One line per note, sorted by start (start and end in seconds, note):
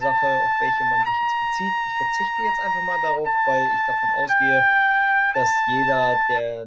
0.00 1.05 A5
1.05 3.19 A#5
3.24 4.28 A5
4.28 5.34 G5
5.34 6.40 A5